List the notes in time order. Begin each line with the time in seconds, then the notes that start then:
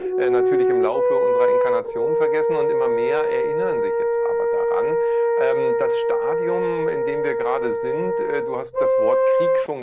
0.00 F#4
0.91 B4
1.85 A#4
8.73 C5